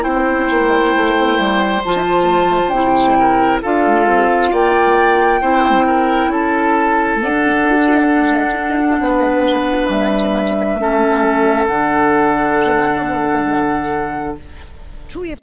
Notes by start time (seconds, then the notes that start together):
0.00 C4 E4 C5 G5
0.49 A#3
0.94 A3
1.38 G3
1.84 F3 F4 A5
2.69 C3 E4 G5
3.19 A#4
3.61 D4 F4 A4 F5
4.06 C4
4.50 A#3 D5 G5
5.41 C4 E4 C5
5.86 A#4
6.27 C#4 A4 A5
7.21 D4 F#5
8.99 B3 B4
9.88 G3 E5
10.78 A3 C#4 A4
11.66 D3 D4 F#5